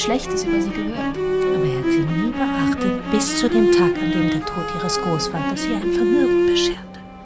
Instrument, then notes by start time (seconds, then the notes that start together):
viola
0.00 G#4
0.23 F#4
0.45 E4
0.69 D#4
0.95 C#4
1.14 F#4
1.83 E4
2.08 D#4
2.32 C#4
2.76 B3
3.04 C#4
3.27 D#4
3.49 F4
3.94 D#4
4.41 G#4
5.35 C#4
5.56 D#4
5.83 F4